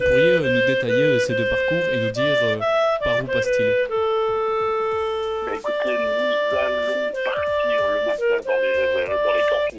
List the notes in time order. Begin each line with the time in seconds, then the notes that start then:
0.00 B4
0.42 C5
0.87 B4
1.28 C5
2.15 D5
2.59 E5
3.00 D5
3.27 C5
3.44 B4
3.88 A4
5.63 D5
7.13 C5
7.33 D5
8.18 A#4
8.44 C5
9.07 D5